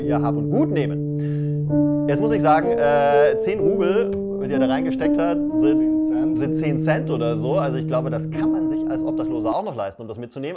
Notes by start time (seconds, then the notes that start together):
0.00 D3
1.69 D4
2.62 A#3
3.09 A3
3.57 G3
4.52 C4
5.01 D4
5.48 D#4
6.42 D#3
8.33 D#4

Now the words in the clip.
ihr Hab und Gut nehmen. Jetzt muss ich sagen, äh, 10 Rubel, die er da reingesteckt hat, sind 10 Cent. sind 10 Cent oder so. Also ich glaube, das kann man sich als Obdachloser auch noch leisten, um das mitzunehmen.